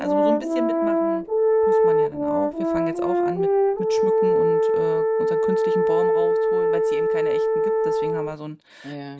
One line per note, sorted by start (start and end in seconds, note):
0.00 0.40 D4
0.40 1.23 E4
1.28 2.11 A4
2.11 2.52 D4
2.52 2.94 E4
2.94 3.35 F4
3.35 3.75 G4
3.75 8.34 A4